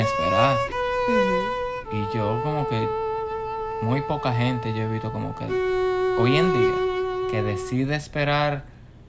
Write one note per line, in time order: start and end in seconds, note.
0.00 0.68 C#5
0.71 1.84 B4
1.84 5.47 A4
5.47 7.74 F#4